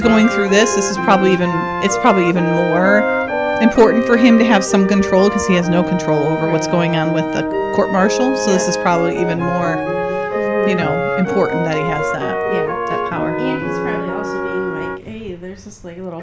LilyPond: <<
  \new Staff \with { instrumentName = "trumpet" } { \time 4/4 \tempo 4 = 128 f''4 gis''4 g''4 a''4 | f''4 g''4 f''4 g''4 | dis''2 d''2 | g''1 |
ais''4 gis''2 f''8 fis''8 | gis''2 dis''4 f''4 | fis''4 f''4 dis''4 cis''4 | b'2 ais'2 | }
  \new Staff \with { instrumentName = "horn" } { \time 4/4 c''1 | d''4 ais'4 c''4 d''4 | c''2 ais'2~ | ais'1~ |
ais'4 c''2 gis'4 | cis''2 c''4 cis''4 | ais'4 gis'8 cis''8 ais'4. gis'8 | fis'4 gis'4 fis'2 | }
  \new Staff \with { instrumentName = "trombone" } { \time 4/4 gis'8 g'8 f'4 c'4 f'4~ | f'4 dis'2 d'4 | g'2. f'4 | dis'1~ |
dis'2. cis'8 dis'8 | f'8 fis'8 gis'2. | cis'8 dis'8 f'4 fis'4 f'4 | dis'4 cis'2. | }
  \new Staff \with { instrumentName = "tuba" } { \time 4/4 f8 g8 gis8 g8 f8 e8 f4 | ais4 dis'4 c'4 b4 | c'2 g4 ais4 | dis2. dis'4 |
g4 gis2 cis'4 | cis8 dis8 f8 fis8 gis4 cis4 | ais8 c'8 cis'8 ais8 fis8 gis8 ais4 | dis4 f4 fis2 | }
>>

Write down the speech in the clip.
going through this. This is probably even, it's probably even more important for him to have some control because he has no control over what's going on with the court martial. So this is probably even more, mm-hmm. you know, important that he has that, Yeah. that power. And he's probably also being like, hey, there's this like little